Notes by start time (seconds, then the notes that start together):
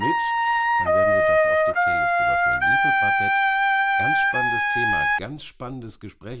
0.00 A#5
0.85 D#5
1.74 F5
2.60 G5
4.33 G#5